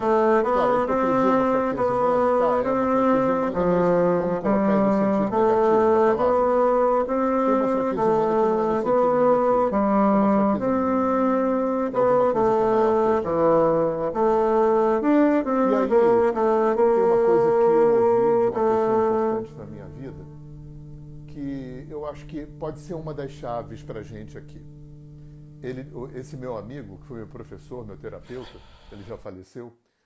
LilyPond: \new Staff \with { instrumentName = "bassoon" } { \time 4/4 \tempo 4 = 68 a8 b8 c'4 b4 c'4 | f4 g4 a4 b4 | c'4 a4 b4 g4 | c'4. b8 a4 e4 |
a4 d'8 c'8 ais8 a8 ais4~ | ais4 a4 d2~ | d1~ | d1 | }